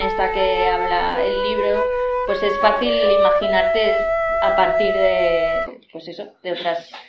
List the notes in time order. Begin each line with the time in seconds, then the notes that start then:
0.00 A4
1.13 B4
2.26 C#5
2.84 D5
3.40 E5